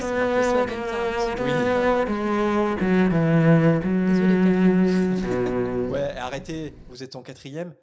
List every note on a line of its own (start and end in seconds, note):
0.00 0.68 B3
0.68 1.37 A#3
1.37 2.07 B3
2.07 2.76 G#3
2.80 3.11 F#3
3.11 3.81 E3
3.83 5.22 F#3
5.22 5.91 B2